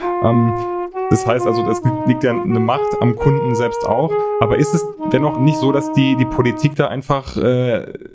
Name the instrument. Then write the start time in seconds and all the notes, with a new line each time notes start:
saxophone
0.00 F4
0.91 F#4
1.35 F4
1.80 D#4
2.25 F4
2.46 F#4
2.72 G#4
3.16 A#4
4.05 G#4
4.95 D#4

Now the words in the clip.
Ähm, das heißt also, es liegt ja eine Macht am Kunden selbst auch. Aber ist es dennoch nicht so, dass die, die Politik da einfach äh,